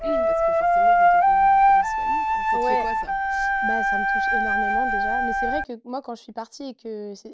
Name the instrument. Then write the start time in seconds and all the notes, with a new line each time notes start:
flute
0.00 E5
0.61 F5
1.21 G5
1.81 A5
3.06 G5